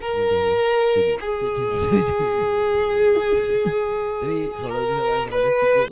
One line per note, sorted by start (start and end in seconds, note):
0.00 1.18 A#4
1.20 4.69 G#4
4.69 5.28 A#4
5.31 5.88 B4